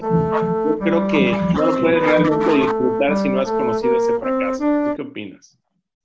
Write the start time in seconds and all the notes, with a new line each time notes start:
0.00 A3
0.79 G3
1.55 C4
1.92 B3
2.28 A3
3.08 G3
3.44 A3
3.81 A#3
4.22 C4
4.58 D4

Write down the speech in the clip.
yo creo que no lo puedes realmente disfrutar si no has conocido ese fracaso. ¿Tú qué opinas?